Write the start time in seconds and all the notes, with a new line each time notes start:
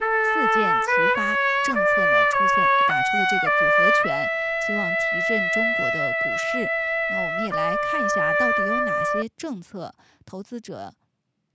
0.00 A4
0.87 B4
1.15 C#5
1.75 D5
2.32 C#5
2.89 F#5
3.46 D5
4.03 E5
7.50 D5